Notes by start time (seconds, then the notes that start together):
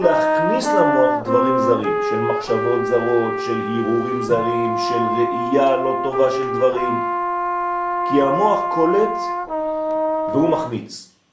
0.01 D#4
0.62 D4
1.24 C4
1.82 G#4
2.47 G4
4.30 F4
6.12 G4
6.75 F4
9.48 D#4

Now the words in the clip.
להכניס למוח דברים זרים, של מחשבות זרות, של הירורים זרים, של ראייה לא טובה של דברים. כי המוח קולט והוא מחמיץ.